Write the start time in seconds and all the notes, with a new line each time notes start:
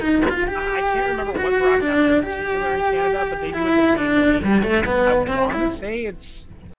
0.00 D#4
0.29 F4
0.47 G4
1.37 F#4
1.80 D4
2.22 G4
3.53 E4
3.96 D4
4.44 G3
4.62 A3
4.85 B3
5.27 C4
5.52 E4